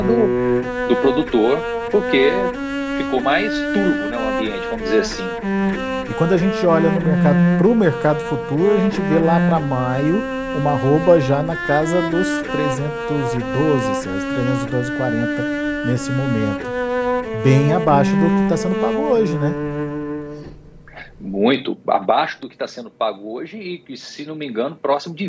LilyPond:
\new Staff \with { instrumentName = "cello" } { \time 4/4 \tempo 4 = 94 b,4 b4 ais4 b4 | cis'4 d'4. c'8 ais8 a8 | ais8 g8 c'8 ais8 a8 g8 f4 | ais4. a8 g8 f8 c'4~ |
c'2 f'8 e'8 d'8 c'8 | ais4 c'4 cis'4 d'4~ | d'4 cis'4 b4 a4 | g4 a4 d2 | }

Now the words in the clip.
do, do produtor, porque ficou mais turvo né, o ambiente, vamos dizer assim. E quando a gente olha no mercado para o mercado futuro, a gente vê lá para maio uma arroba já na casa dos 312, Sérgio, 312,40 nesse momento. Bem abaixo do que está sendo pago hoje, né? Muito abaixo do que está sendo pago hoje e, se não me engano, próximo de